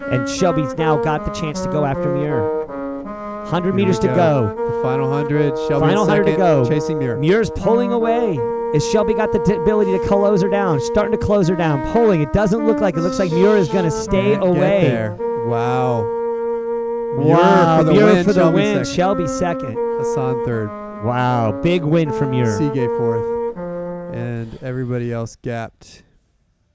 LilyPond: \new Staff \with { instrumentName = "bassoon" } { \time 4/4 \tempo 4 = 79 cis'8 c'8 ais8 gis8 fis8 f8 dis8 cis8 | gis4 a4 ais4 dis4~ | dis2 g8 dis8 ais4~ | ais2. dis'4~ |
dis'8 d'8 c'8 ais8 a8 g8 f4 | ais2. c'4 | cis'4 c'4 ais4 gis4 | cis4 a4 ais4 f4 | }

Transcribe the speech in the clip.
And Shelby's now got the chance to go after Muir. 100 Here meters to go. The final hundred. Shelby Final in 100 to go. Chasing Muir. Muir's pulling away. Is Shelby got the t- ability to close her down? Starting to close her down. Pulling. It doesn't look like it. Looks like Muir is going to stay Can't get away. there. Wow. Muir Wow. for the Muir win. for the Shelby win. second. Shelby second. Hassan third. Wow. Big win for Muir. Tsegay fourth. And everybody else gapped.